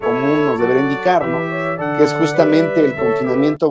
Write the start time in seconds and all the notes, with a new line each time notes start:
0.00 A3 E4 A4 C#5
0.57 F#3 F#4 D5
1.19 E3 G4 B4 E5
1.48 C#5
1.76 D3 A4 D5 F#5
2.34 G3 B4 E5
2.95 A3 A4 C#5
3.24 G4 B4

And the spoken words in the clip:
común nos debería indicar, ¿no? Que es justamente el confinamiento